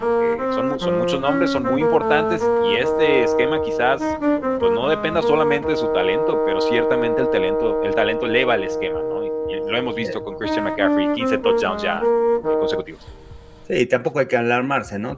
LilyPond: \new Staff \with { instrumentName = "bassoon" } { \time 4/4 \tempo 4 = 150 ais4 c'4 f4 cis'4 | c'8 ais8 a4 ais4 dis4~ | dis2 dis'8 d'8 c'8 ais8 | gis4 ais4 dis2~ |
dis1~ | dis1~ | dis2 dis'4 d'4 | c'8 ais8 gis4 ais4 dis4 | }